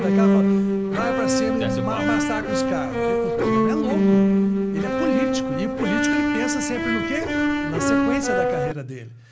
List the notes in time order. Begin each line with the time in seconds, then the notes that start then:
0.00 G3
0.98 C4
1.95 D4
2.44 C4
2.91 A#3
3.43 A3
3.88 G3
4.83 C4
5.81 D4
6.74 E4
7.26 D4
7.77 C#4
8.23 B3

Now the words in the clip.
daquela e fala, vai para cima e ma massacra os caras. O cara não é louco. Ele é político. E o político ele pensa sempre no quê? Na sequência da carreira dele.